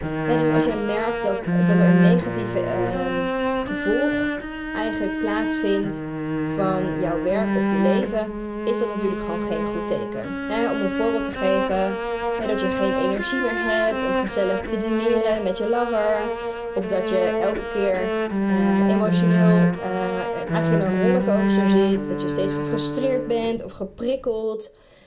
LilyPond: \new Staff \with { instrumentName = "cello" } { \time 4/4 \tempo 4 = 82 dis4 ais4 f4 ais,4 | c'4 d'4 dis'2 | dis2 g4 gis4~ | gis2 cis'4. c'8 |
ais4 c'4 f'4 c'8 ais8 | a4 ais2 a4 | ais8 a8 g4 f4 ais4 | e8 fis8 g4 d2 | }